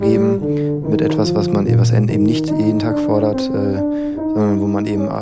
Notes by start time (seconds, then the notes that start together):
0.00 G3
0.40 D3
0.83 D#3
1.22 F3
1.66 A#2
2.08 D#3
2.47 D#4
2.89 D4
3.32 C4
3.74 D4
4.16 D#4
4.96 C#4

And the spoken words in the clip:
geben mit etwas, was man was eben nicht jeden Tag fordert, äh, sondern wo man eben